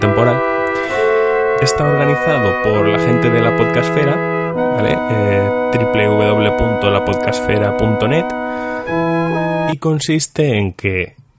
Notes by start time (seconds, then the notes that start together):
0.00 E4 G4 B4 E5
0.89 A3 F#4 C5
1.82 B3 B4 D#5
2.72 E3 G#4 E5
4.53 B3 D#4 F#5
8.85 E3 E4 G#5
9.33 D#4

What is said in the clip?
temporal. Está organizado por la gente de la podcastfera, ¿vale? Eh, y consiste en que,